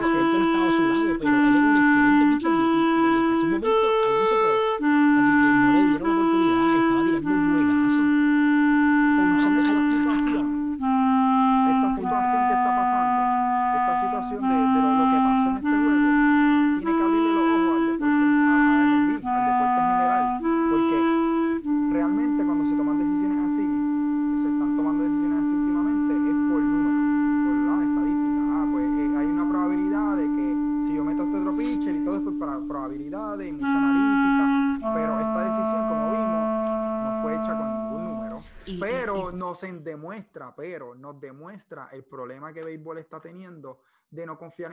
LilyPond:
\new Staff \with { instrumentName = "clarinet" } { \time 4/4 \tempo 4 = 50 e'4 d'4 e'4 a'4 | d'4 e'4 d'2~ | d'4 c'4 b2 | c'4 d'4 e'4 d'4 |
b4 e'4 d'2~ | d'1~ | d'1 | cis'4 a2. | }